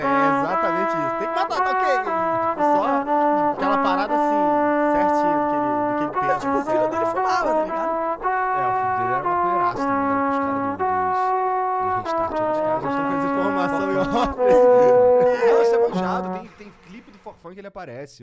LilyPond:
\new Staff \with { instrumentName = "trombone" } { \time 4/4 \tempo 4 = 117 cis'4 e'2 fis'4 | e'4 d'8 cis'8 d'4 cis'4 | d'1 | fis'8 cis'8 dis'8 e'8 fis'8 dis'8 e'4 |
fis'2 f'4 cis'4~ | cis'4 fis'2~ fis'8 e'8 | dis'4 cis'2. | b2 ais4 fis4 | }